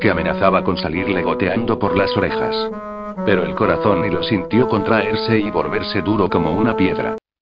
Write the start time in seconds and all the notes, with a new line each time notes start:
0.00 F#3
0.93 B2
1.81 B3
2.27 A3
2.69 G#3
3.15 F#3
3.59 E3
4.49 A3
5.40 G#3
6.28 A3